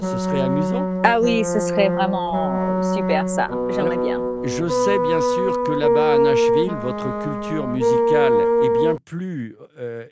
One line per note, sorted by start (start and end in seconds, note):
0.00 1.15 F#3
1.21 2.31 F3
2.31 3.46 F#3
3.47 4.62 B2
4.66 5.81 B3
5.81 6.65 A#3
6.65 7.79 G#3
7.79 8.94 A#3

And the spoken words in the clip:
Ce serait amusant. Ah oui, ce serait vraiment super ça. J'aimerais bien. Je sais bien sûr que là-bas à Nashville, votre culture musicale est bien plus, euh,